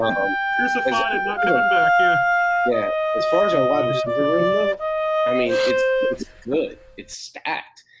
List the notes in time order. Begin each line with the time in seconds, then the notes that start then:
0.00 G5
1.36 F5
2.71 D#5
4.05 D5
4.79 D#5
5.46 C5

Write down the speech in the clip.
Um, Crucified and not coming back. Yeah. yeah. As far as our wide receiver room, though, I mean, it's it's good. It's stacked.